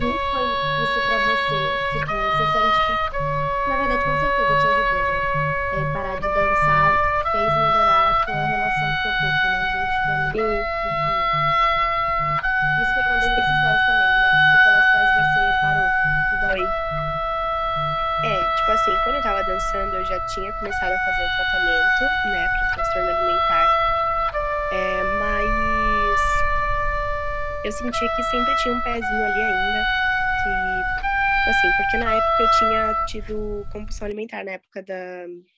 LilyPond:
\new Staff \with { instrumentName = "oboe" } { \time 4/4 \tempo 4 = 58 cis''2 dis''4 cis''4~ | cis''2 d''4 e''4 | fis''2 e''2 | fis''1 |
e''1 | fis''2 e''4. d''8~ | d''2. e''4 | fis''2 g''4 e''4 | }